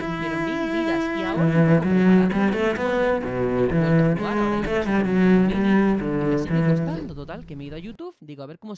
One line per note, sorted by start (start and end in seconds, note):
0.00 1.36 E4
1.36 1.82 E3
1.83 2.30 F#3
2.32 2.53 G3
2.53 2.76 A3
2.76 3.22 B3
3.24 3.70 B2
3.70 4.16 E3
4.18 4.64 G#3
4.65 4.86 A3
4.86 5.04 G3
5.04 5.50 F#3
5.53 6.00 G3
6.00 6.46 D3
6.49 6.95 E3